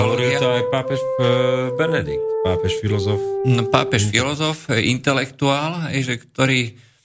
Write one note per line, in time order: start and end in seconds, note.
0.00 0.81 B4
0.81 1.63 C5
1.64 2.04 B4
2.05 2.85 A4
2.85 4.07 G4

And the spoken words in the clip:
A hovoril to aj pápež Benedikt, pápež filozof. No, pápež filozof, intelektuál, že, ktorý